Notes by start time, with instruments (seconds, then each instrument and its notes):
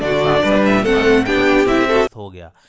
0.00 cello D3, viola D4, violin F#4 D5
0.43 cello G3, violin B4
0.65 violin E5
0.82 cello A3, viola C4, violin A4 F#5
1.24 cello B3, viola D4, violin G4 G5
1.65 cello C4, viola E4, violin E5
1.87 viola F#4, violin A4